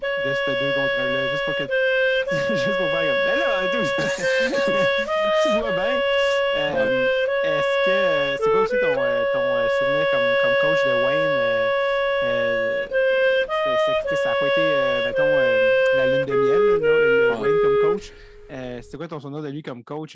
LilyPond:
\new Staff \with { instrumentName = "clarinet" } { \time 4/4 \tempo 4 = 107 cis''2. c''4 | cis''2.~ cis''8 c''8 | cis''4 dis''4 cis''2 | c''4 cis''2 a'8 b'8 |
cis''1~ | cis''2. c''4 | dis''4 cis''2 c''4~ | c''4 gis'4 ais'4 gis'4 | }